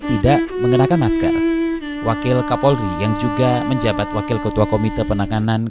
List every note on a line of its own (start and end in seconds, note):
0.02 0.24 D4
0.25 0.47 E4
0.49 0.90 F#4
0.90 1.80 E4
1.80 5.44 D4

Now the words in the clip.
tidak mengenakan masker. Wakil Kapolri yang juga menjabat Wakil Ketua Komite Penanganan